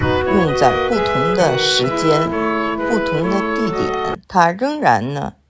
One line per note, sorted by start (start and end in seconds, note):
0.00 0.68 B3
0.00 0.22 D#4
0.00 0.44 F#4
0.00 0.24 B4
0.24 0.47 E4
0.24 0.46 C#5
0.44 0.92 F#4
0.44 2.29 B4
0.44 0.91 D#5
0.68 0.91 A#3
0.91 1.39 G#3
0.91 1.39 G#4
0.91 1.37 E5
1.38 1.85 D#3
1.38 1.85 F#4
1.38 1.82 F#5
1.82 2.31 G#3
1.82 3.70 E4
1.82 2.29 E5
2.29 2.77 A3
2.29 2.75 A4
2.29 2.77 C#5
2.77 3.22 G#3
2.77 3.23 B4
2.77 3.22 B4
3.22 3.66 A3
3.22 4.15 A4
3.22 3.68 C#5
3.66 4.12 F#3
3.66 4.15 D#5
3.72 4.15 F#4